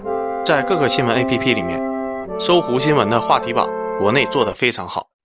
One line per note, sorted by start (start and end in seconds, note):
0.00 0.57 A3
0.00 2.26 C4
0.00 2.27 G4
0.00 1.13 F5
0.57 1.13 B3
1.13 2.24 C4
1.13 2.27 E5
2.24 4.51 F#3
2.24 4.52 A3
2.24 4.53 A4
2.24 3.40 D5
3.40 4.53 C5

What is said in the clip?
在各个新闻 APP 里面，搜狐新闻的话题榜国内做的非常好。